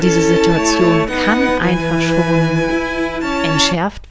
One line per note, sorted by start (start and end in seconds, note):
0.00 0.54 C#4
0.00 1.07 E4
0.00 0.55 A4
0.00 1.07 A5
0.55 1.08 A3
0.55 1.08 C#5
1.07 1.61 B3
1.07 1.60 D#4
1.07 3.23 B4
1.07 1.60 F#5
1.60 2.69 E3
1.60 3.74 E4
1.60 3.20 G#5
2.70 3.22 E4
3.20 3.74 C#4
3.20 3.74 C#5
3.20 3.74 A5